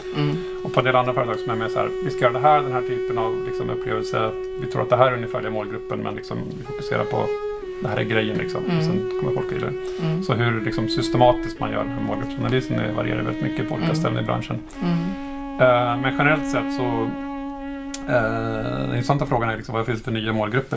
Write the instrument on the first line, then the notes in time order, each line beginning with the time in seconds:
viola
0.00 F#4
6.64 G#4
7.61 F#4
10.57 E4
11.58 C#4
12.55 D#4
14.72 C#4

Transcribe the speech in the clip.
Mm. Och på en del andra företag som är med så här, vi ska göra det här, den här typen av liksom, upplevelse. Vi tror att det här är ungefär den målgruppen men liksom, vi fokuserar på det här är grejen liksom. Mm. Och sen kommer folk att gilla det. Mm. Så hur liksom, systematiskt man gör den här målgruppsanalysen varierar väldigt mycket på olika Mm. ställen i branschen. Mm. Eh, men generellt sett så eh, den intressanta frågan är liksom, vad finns det för nya målgrupper?